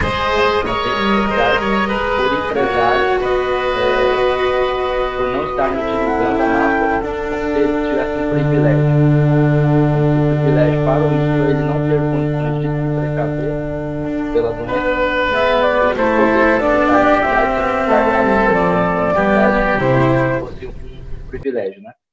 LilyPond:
<<
  \new Staff \with { instrumentName = "flute" } { \time 4/4 \tempo 4 = 94 dis''1 | fis''4 dis''2.~ | dis''4 e''8 fis''8 g''4 fis''4~ | fis''1~ |
fis''1~ | fis''1 | e''8 d''8 c''4 d''4 e''4~ | e''4 d''2 c''4 | }
  \new Staff \with { instrumentName = "oboe" } { \time 4/4 c''4 cis''4 c''8 cis''8 b'4 | cis''4 b'2.~ | b'4 a'2.~ | a'1~ |
a'1~ | a'2. b'4~ | b'4 a'4. g'4. | a'2 g'2 | }
  \new Staff \with { instrumentName = "cello" } { \time 4/4 gis'4 ais'2~ ais'8 gis'8 | fis'1~ | fis'4 e'2 d'4~ | d'1~ |
d'1~ | d'1 | b4 e'4 d'4 c'4~ | c'2 b4 e'4 | }
  \new Staff \with { instrumentName = "double bass" } { \time 4/4 gis4. g8 gis8 g8 gis4 | ais4 b2.~ | b4 c'4 cis'4 d'4~ | d'4 d2.~ |
d1~ | d2 d'4 b4 | gis4 a4 b4 c'8 b8 | a8 g8 f4 g4 c4 | }
>>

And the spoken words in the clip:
né, nas redes sociais por empresários é, por não estarem utilizando a máscara como se ele tivesse um privilégio, né? como se o privilégio para o índio é ele não ter condições de se precaver pela doença e poder transitar na cidade, ser flagrado para transitando na cidade, como se isso fosse um, um privilégio, né?